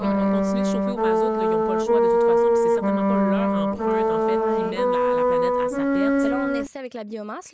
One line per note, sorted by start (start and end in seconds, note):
0.00 0.95 G3
0.95 1.85 A3
1.85 2.80 A#3
2.80 3.75 G3
3.77 4.73 A3
4.74 5.70 B3
5.70 6.65 C#4